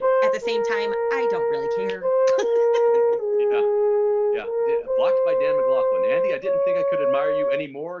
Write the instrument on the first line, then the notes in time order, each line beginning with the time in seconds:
horn
0.00 C5
0.41 A#4
2.01 C5
2.40 A#4
3.19 G#4
4.43 A#4
4.86 C5
6.42 C#5